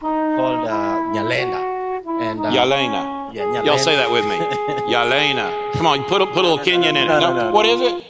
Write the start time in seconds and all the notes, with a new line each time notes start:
0.01 D#4
0.67 E4
1.34 F#4
2.02 E4
2.35 D#4
2.65 C#4
3.36 G#4
6.67 F4